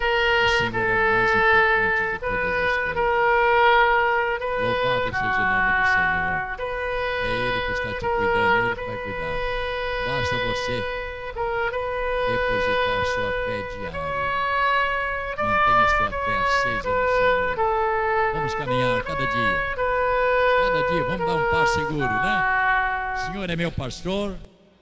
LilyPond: \new Staff \with { instrumentName = "oboe" } { \time 4/4 \tempo 4 = 82 ais'4 a'2 b'4 | ais'2 b'4 fis'4~ | fis'4 b'2 ais'4 | b'2.~ b'8 ais'8 |
b'2. cis''4~ | cis''4 d''4 cis''4 b'4 | a'4. b'8 cis''4 b'4~ | b'4 ais'4 fis'2 | }